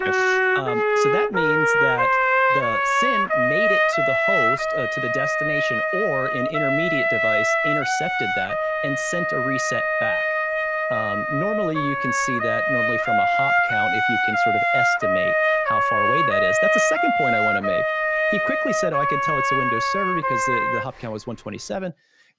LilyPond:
\new Staff \with { instrumentName = "trumpet" } { \time 4/4 \tempo 4 = 92 fis'4 gis'4 ais'4 c''4 | cis''4 dis''4 e''4 dis''4~ | dis''2 e''2 | fis''4 dis''2.~ |
dis''2 cis''4 dis''4 | f''4 fis''4 f''4 dis''4 | cis''4 dis''4 f''4 dis''4~ | dis''4 cis''2 c''4 | }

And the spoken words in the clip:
Yes. Um, so that means that the SYN made it to the host, uh, to the destination, or an intermediate device intercepted that and sent a reset back. Um, normally, you can see that normally from a hop count if you can sort of estimate how far away that is. That's the second point I want to make. He quickly said, "Oh, I could tell it's a Windows server because the, the hop count was 127."